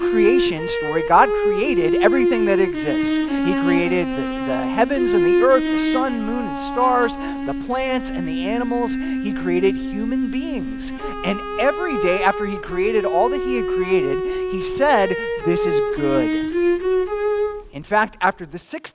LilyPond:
\new Staff \with { instrumentName = "viola" } { \time 4/4 \tempo 4 = 109 f'4 ais'4 gis'4 f'4~ | f'4 dis'4 cis'4 c'4~ | c'4 f'4 dis'4 cis'4~ | cis'2 c'2~ |
c'1 | gis'2. fis'4~ | fis'2. ais'4 | gis'4 dis'4 f'8 fis'8 gis'4 | }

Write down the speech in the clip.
creation story, God created everything that exists. He created the, the heavens and the earth, the sun, moon, and stars, the plants and the animals. He created human beings. And every day after He created all that He had created, He said, This is good. In fact, after the sixth